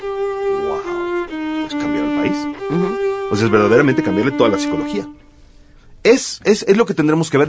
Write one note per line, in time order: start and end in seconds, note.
0.00 0.84 G4
0.84 1.27 F4
1.29 1.70 D#4
1.70 2.56 D4
2.58 3.44 G4
3.46 3.88 F4
3.88 4.29 D#4
4.29 5.14 D4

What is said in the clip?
wow, es cambiar al país. O sea, es verdaderamente cambiarle toda la psicología. Es, es, es lo que tendremos que ver.